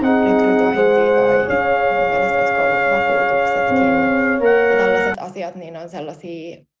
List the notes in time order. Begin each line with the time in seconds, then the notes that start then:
0.00 C4 D#4 G#4 F#5
0.73 G#3 G#4 C5
1.45 C#4 C#5 F5
3.68 C4
4.39 A#3 A#4 F#5